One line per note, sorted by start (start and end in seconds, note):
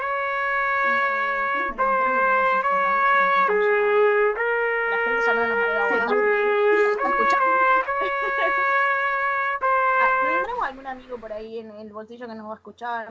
0.00 1.74 C#5
1.78 2.62 C5
2.62 3.48 C#5
3.48 4.35 G#4
4.36 6.10 A#4
6.10 6.97 G#4
6.98 7.39 C#5
7.39 7.83 C5
7.86 9.60 C#5
9.61 10.48 C5